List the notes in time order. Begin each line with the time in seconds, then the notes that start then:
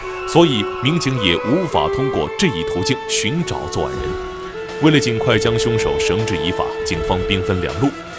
0.02 F#4
1.14 B4
1.71 G4
2.24 A4
3.40 F#4
4.52 A4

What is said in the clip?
所以民警也无法通过这一途径寻找作案人。为了尽快将凶手绳之以法，警方兵分两路：